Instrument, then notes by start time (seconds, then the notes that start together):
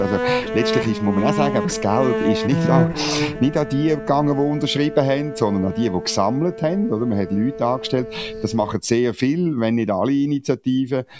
cello
0.00 B3
0.45 A3
0.84 G#3
1.70 A3
2.50 E3
2.93 D3
3.34 A3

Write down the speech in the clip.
Also letztlich ist, muss man auch sagen, aber das Geld ist nicht an, nicht an die gegangen, die unterschrieben haben, sondern an die, die gesammelt haben. Oder man hat Leute angestellt. Das machen sehr viel, wenn nicht alle Initiativen.